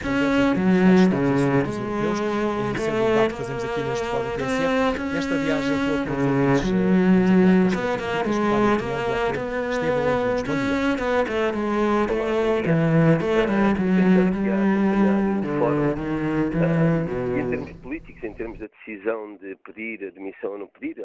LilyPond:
\new Staff \with { instrumentName = "cello" } { \time 4/4 \tempo 4 = 109 cis'4 fis4 cis4 gis4~ | gis4 a4 ais2 | c'4 cis'2 cis4 | fis2 b8 ais8 gis4 |
ais4 b2 cis'4 | b8 a8 gis4 a4 e4 | a8 g8 fis4 g2 | d4 dis4 e4 b,4 | }